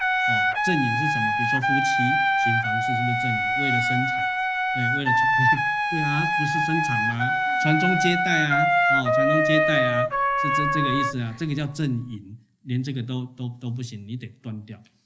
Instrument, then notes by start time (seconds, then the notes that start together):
trumpet
0.00 F#5
0.54 G#5
1.61 G5
2.63 F#5
5.04 A5
5.55 G#5
7.18 F#5
8.49 F5
9.04 D#5
10.10 C#5